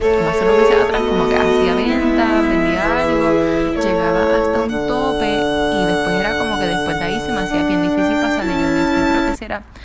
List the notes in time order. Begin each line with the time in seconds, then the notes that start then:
0.00 A3 A4 C#5
0.46 G#4
0.91 B3 F#4 D#5
1.84 G#3 E4 E5
2.80 E3 E4 G#4
3.74 A3 A4 C#5
4.68 D3 D4 F#5
7.48 D4
7.96 G5
8.41 C#4 E4 A5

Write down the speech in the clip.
como hace unos meses atrás, como que hacía ventas, vendía algo, llegaba hasta un tope y después era como que después de ahí se me hacía bien difícil pasarle. Y yo, Dios mío, pero ¿qué será?